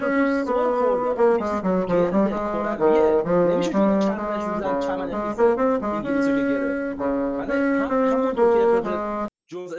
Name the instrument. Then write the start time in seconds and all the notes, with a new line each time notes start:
bassoon
0.00 C#4
0.45 B3
1.17 A#3
1.39 G#3
1.63 F#3
1.88 F3
2.11 G3
2.29 G#3
2.79 D#3
3.23 F3
3.72 G3
4.15 G#3
4.62 C#3
5.11 G#3
5.37 A#3
5.56 C4
5.81 G#3
6.02 C#4
6.98 C#3
7.47 C#4
7.88 C4
8.36 A#3
8.83 G#3